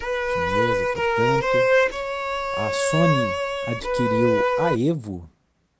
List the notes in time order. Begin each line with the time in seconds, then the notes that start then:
0.00 B4
0.95 A#4
1.41 C5
1.91 C#5
3.84 B4